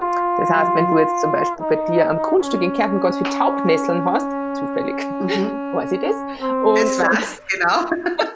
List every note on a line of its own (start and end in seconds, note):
0.00 1.59 F4
1.59 2.39 D#4
2.40 6.39 C#4
6.39 7.19 C4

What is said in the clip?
Das heißt, mhm. wenn du jetzt zum Beispiel bei dir am Grundstück in Kärnten ganz viel Taubnesseln hast, zufällig, mhm. weiß ich das. Und das war's, genau.